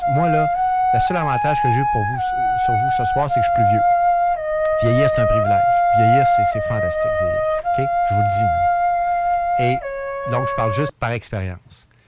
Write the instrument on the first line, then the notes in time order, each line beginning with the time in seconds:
flute
0.00 F5
0.55 F#5
1.07 G#5
2.15 F#5
3.27 F5
4.36 D#5
5.44 F5
6.52 D#5
7.63 F5
9.81 C#5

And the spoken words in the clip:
Moi, là, le seul avantage que j'ai eu pour vous, sur vous ce soir, c'est que je suis plus vieux. Vieillir, c'est un privilège. Vieillir, c'est fantastique, vieillir. OK? Je vous le dis, là. Et donc, je parle juste par expérience.